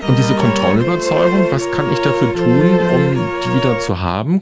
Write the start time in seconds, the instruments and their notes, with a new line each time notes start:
0.00 cello G3, viola A#3, violin A#4 D#5
0.38 violin C#5
0.77 cello A3, viola F4, violin C5
1.57 cello A#3, violin A#4 C#5
2.33 cello F3, violin A4 C5
3.12 cello A#3, violin A#4 C#5